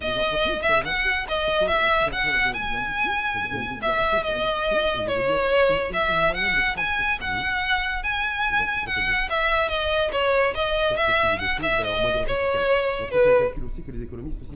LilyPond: \new Staff \with { instrumentName = "violin" } { \time 4/4 \tempo 4 = 142 dis''4. e''8 fis''4 dis''4 | e''4 fis''4 gis''2~ | gis''4 e''4 dis''2 | cis''2 e''4 fis''4 |
gis''4 fis''2 gis''4~ | gis''4 fis''4 e''4 dis''4 | cis''4 dis''4 e''4 fis''8 e''8 | dis''4 cis''2 b'4 | }